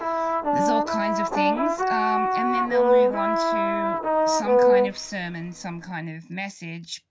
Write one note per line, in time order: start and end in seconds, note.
0.00 0.44 E4
0.44 0.85 D4
0.85 1.30 E4
1.34 1.56 D4
1.56 1.78 E4
1.78 2.68 F#4
2.69 3.13 B3
3.13 4.02 E4
4.03 4.44 D#4
4.44 4.89 B3